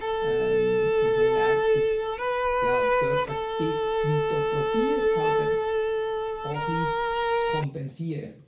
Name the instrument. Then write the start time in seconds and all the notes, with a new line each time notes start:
violin
0.00 A4
2.18 B4
3.27 A4
6.54 A#4